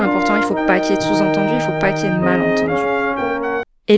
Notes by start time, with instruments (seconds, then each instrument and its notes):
0.00 tuba D4, trombone F4, horn A#4, trumpet F5
0.50 tuba D#4, trombone D#4, trumpet G5
1.00 tuba D#3
2.18 tuba C4, horn G#4, trumpet D#5
2.67 tuba C#4, trombone C#4, trumpet F5
3.16 tuba A#3, horn A#4, trumpet G5
3.42 trumpet F#5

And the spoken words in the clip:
important, il faut pas qu'il y ait de sous-entendu, il faut pas qu'il y ait de malentendu. Et